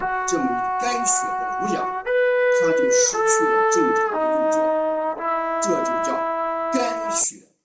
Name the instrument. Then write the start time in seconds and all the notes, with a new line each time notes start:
trombone
0.00 F#4
2.05 B4
3.13 A4
4.13 D#4
5.17 E4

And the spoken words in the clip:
这么一肝血的濡养，它就失去了正常的运作，这就叫。肝血